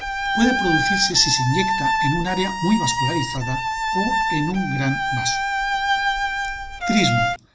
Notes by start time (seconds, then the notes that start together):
0.00 G5
1.14 A5
2.25 A#5
3.40 A5
4.54 G5
6.80 F5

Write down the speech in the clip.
Puede producirse si se inyecta en un área muy vascularizada o en un gran vaso. Trismo.